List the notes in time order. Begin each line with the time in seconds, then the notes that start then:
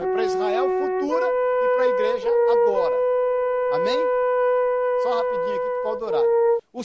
0.00 F#4
1.08 B4
2.22 A#4
2.73 B4
6.06 A#4